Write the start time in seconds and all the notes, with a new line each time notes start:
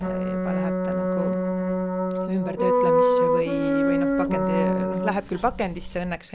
0.00 F#3
2.56 B3
3.44 C#4
4.28 F#3